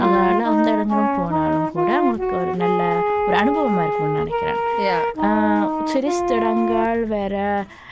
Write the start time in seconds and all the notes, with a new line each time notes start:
0.00 F4
0.42 D#4
0.86 C#4
1.28 D#4
1.71 F4
2.15 F#4
2.56 G#4
4.28 A#4
5.13 D#4
6.01 F4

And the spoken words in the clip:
அதனால அந்த இடங்களும் போனாலும் கூட உங்களுக்கு ஒரு நல்ல ஒரு அனுபவமாக இருக்கும்னு நினைக்கிறேன். டூரிஸ்ட் இடங்கள் வேற